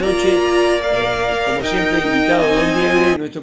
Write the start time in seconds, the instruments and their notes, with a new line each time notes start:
0.00 cello A#3, viola F4, violin D5 A#5
0.81 viola A#4, violin F5
1.60 cello D#4, violin D#5 G5
2.39 cello C4, viola D#4, violin G#5
2.80 viola F4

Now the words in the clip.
Noche. Eh, como siempre, invitado Don Diebre, nuestro